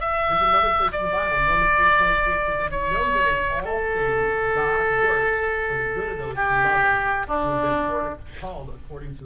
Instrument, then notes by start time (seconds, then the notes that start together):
oboe
0.00 E5
0.92 D5
2.70 C#5
3.64 A4
6.35 G4
7.27 D4